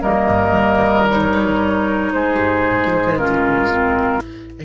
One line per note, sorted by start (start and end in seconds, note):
0.00 2.12 G3
0.00 1.05 A#3
0.00 2.11 A#4
0.00 1.07 D#5
1.09 3.17 D#4
1.09 2.12 C#5
2.12 4.21 G#3
2.12 3.18 G#4
2.12 3.17 C5
3.17 3.69 C#4
3.17 4.21 F4
3.17 4.21 A#4
3.69 4.21 C4